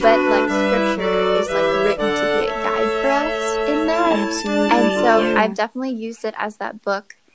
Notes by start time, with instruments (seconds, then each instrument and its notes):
0.00 bassoon B3, clarinet D4 F#4, violin B4
0.25 bassoon A3
0.47 bassoon G3, clarinet B4, violin E5
0.72 clarinet E4
0.95 bassoon F#3, clarinet F#4 A4, violin D5
1.45 bassoon E3, clarinet G4 B4, violin E5
1.71 clarinet C#5
1.96 bassoon D3, clarinet A4 D5, violin F#5
2.44 bassoon A3, clarinet C#5, violin E5
3.91 clarinet E4, violin A5
4.43 bassoon D4, clarinet D4 D5
4.66 clarinet E4
4.92 bassoon D3, clarinet F4
5.16 clarinet C5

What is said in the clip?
But like scripture is like written to be a guide for us in that. Absolutely. And so yeah. I've definitely used it as that book